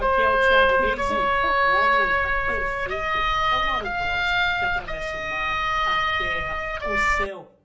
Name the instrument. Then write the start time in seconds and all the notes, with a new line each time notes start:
oboe
0.00 C5
0.97 C#5
2.89 D#5
3.84 F5
4.87 D#5
6.80 D5